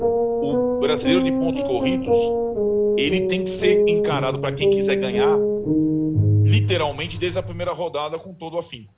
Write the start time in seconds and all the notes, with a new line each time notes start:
0.00 A#3
0.50 B3
1.04 C4
1.55 C#4
1.79 C4
2.07 A#3
2.55 G#3
3.08 F#3
3.60 G#3
4.10 C#3
4.60 G3
5.11 G#3
5.65 D#3
6.14 G#2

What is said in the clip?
o brasileiro de pontos corridos, ele tem que ser encarado para quem quiser ganhar, literalmente desde a primeira rodada com todo o.